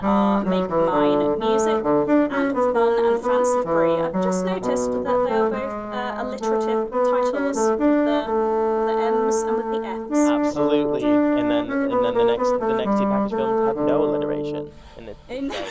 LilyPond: \new Staff \with { instrumentName = "bassoon" } { \time 4/4 \tempo 4 = 131 g4 fis8 e8 d4 a4 | d8 d'8 cis'8 b8 ais4 b4 | e4 fis4 b,4 b8 a8 | gis2 a4 b4 |
cis'8 a8 d'4 a2~ | a2 d'4 d4 | d'4. cis'8 b8 ais8 b8 a8 | g4 a4 d2 | }